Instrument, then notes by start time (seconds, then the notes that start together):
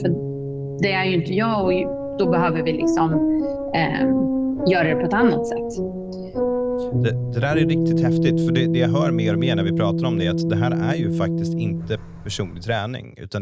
tuba
0.00 C#3
1.64 C#4
2.22 B3
2.79 E4
3.11 D#4
3.39 C#4
3.97 C4
4.59 C#4
4.88 B3
5.16 A#3
5.75 F#3
6.34 B3
6.92 B2
7.51 E3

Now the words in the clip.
För det är ju inte jag och då behöver vi liksom eh, göra det på ett annat sätt. Det, det, där är riktigt häftigt, för det, det, jag hör mer och mer när vi pratar om det, är att det här är ju faktiskt inte personlig träning, utan